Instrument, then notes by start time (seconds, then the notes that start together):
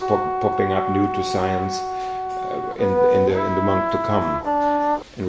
trombone
0.00 F#4
2.78 B3
3.34 E4
4.44 D4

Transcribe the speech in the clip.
pop, popping up, new to science, uh, in in the in the month to come. And